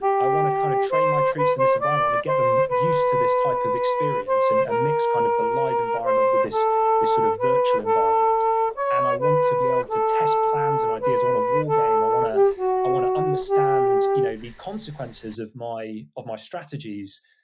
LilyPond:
\new Staff \with { instrumentName = "saxophone" } { \time 4/4 \tempo 4 = 134 g'2 c''4 b'8 c''8 | d''4 c''4 b'2~ | b'4. c''4 ais'4.~ | ais'4. c''4 a'4.~ |
a'8 b'4 a'2 cis''8~ | cis''8 b'4. a'2~ | a'8 b'4. a'4. g'8 | fis'2 g'2 | }